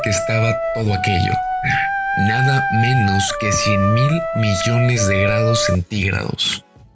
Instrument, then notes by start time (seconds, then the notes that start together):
flute
0.00 E5
0.86 F#5
1.67 G5
3.28 D5
4.09 E5
4.95 D5